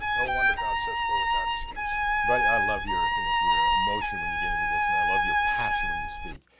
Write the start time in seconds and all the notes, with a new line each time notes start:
0.00 G#5
0.27 G5
0.56 A#5
1.75 G#5
2.87 A#5
4.01 G#5